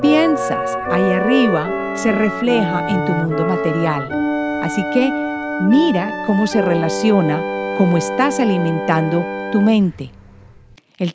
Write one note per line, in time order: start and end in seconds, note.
0.00 0.83 A#3
0.00 1.64 F#4
0.00 0.81 C#5
0.00 0.84 C#5
0.84 1.25 B3
0.84 1.67 B4
0.84 1.64 D5
1.25 1.64 A3
1.64 2.05 G3
1.64 2.46 C#4
1.64 6.52 A4
1.64 2.45 E5
2.07 2.45 F#3
2.45 2.85 E3
2.45 3.27 D4
2.45 3.28 F#5
2.89 3.26 D3
3.26 4.07 A3
3.26 4.08 C#4
3.26 4.09 E5
4.08 9.75 D4
4.08 5.71 D4
4.08 5.70 F#5
5.70 6.51 F#3
5.70 6.50 A5
6.50 9.75 G3
6.50 9.76 B4
6.50 9.74 G5